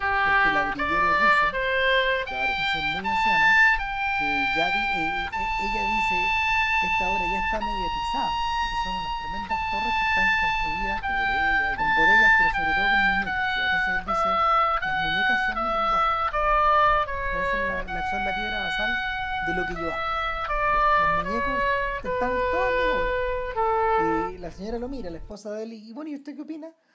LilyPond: \new Staff \with { instrumentName = "oboe" } { \time 4/4 \tempo 4 = 79 g'4 d''4 c''4 g''4 | a''4 g''2 a''4~ | a''2 ais''2~ | ais''8 a''2 g''4 a''8~ |
a''8 g''4 fis''4 e''4 fis''8~ | fis''8 e''4 d''4 cis''4 fis''8~ | fis''2 e''4 d''4 | cis''4 b'2 a'4 | }